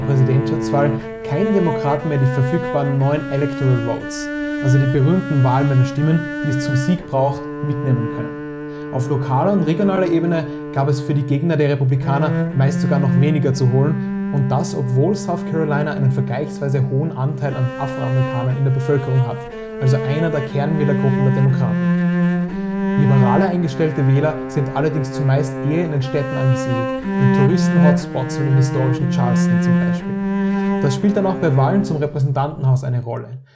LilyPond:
\new Staff \with { instrumentName = "cello" } { \time 4/4 \tempo 4 = 60 a,4 a4 b4 cis'4 | d'4 cis'4 d'4 d4~ | d1 | e8 f4 g2~ g8~ |
g4. c'4 ais4 a8~ | a8 g4 f4 g4 c8~ | c2 c'4 g8 f8 | dis4 f4 g4 c4 | }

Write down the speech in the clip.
Präsidentschaftswahl kein Demokrat mehr die verfügbaren neun Electoral Votes, also die berühmten Wahlmännerstimmen, die es zum Sieg braucht, mitnehmen können. Auf lokaler und regionaler Ebene gab es für die Gegner der Republikaner meist sogar noch weniger zu holen und das, obwohl South Carolina einen vergleichsweise hohen Anteil an Afroamerikanern in der Bevölkerung hat, also einer der Kernwählergruppen der Demokraten. Liberale eingestellte Wähler sind allerdings zumeist eher in den Städten angesiedelt, in Touristen-Hotspots wie dem historischen Charleston zum Beispiel. Das spielt dann auch bei Wahlen zum Repräsentantenhaus eine Rolle.